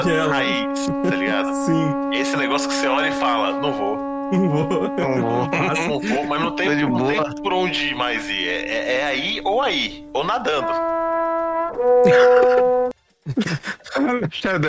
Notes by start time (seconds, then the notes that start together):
0.00 C#4
5.87 D4
10.55 E4
11.74 B3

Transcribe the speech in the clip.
Pinguela. raiz, tá ligado? Sim, Esse negócio que você olha e fala, não vou. não vou. Não vou. Não vou, mas não tem, de não tem boa. por onde mais ir. É, é- é aí ou aí, ou nadando. Do